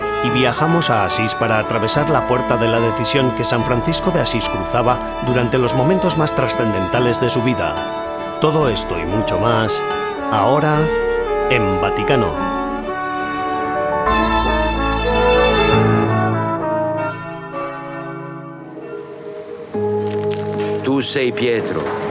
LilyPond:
\new Staff \with { instrumentName = "trombone" } { \time 4/4 \tempo 4 = 112 gis'4 fis'2 e'4~ | e'1~ | e'2~ e'8 dis'4 e'8~ | e'1~ |
e'4 dis'4 gis'4 cis'4 | ais'4 gis'2 cis'4 | fis'2~ fis'8 e'8 dis'8 cis'8 | b4 gis'4 fis'8 e'8 dis'4 | }